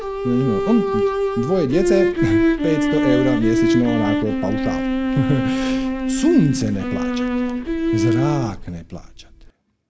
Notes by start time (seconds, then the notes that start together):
0.00 G4
1.72 F4
2.15 E4
2.58 D4
3.41 E4
3.85 D4
4.25 C4
6.79 B3
7.66 E4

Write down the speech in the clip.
Znači, on, dvoje djece, 500 eura mjesečno onako paušal. Sunce ne plaćate, zrak ne plaćate.